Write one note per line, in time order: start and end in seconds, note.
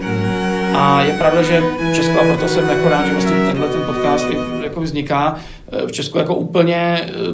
0.00 1.18 F#3
0.00 1.18 C#4
0.00 1.18 A#4
0.00 1.77 F#5
1.19 1.79 B3
1.19 1.77 D#4
1.19 2.97 B4
1.77 2.37 E3
1.77 2.37 E4
1.77 2.36 G#5
2.37 2.67 D#3
2.37 2.95 F#4
2.37 3.24 F#5
2.67 2.96 E3
2.95 3.55 F#3
2.95 3.54 C#4
2.95 3.56 A#4
3.24 3.54 E5
3.55 4.76 B2
3.55 4.75 B3
3.55 4.74 F#4
3.55 4.72 D#5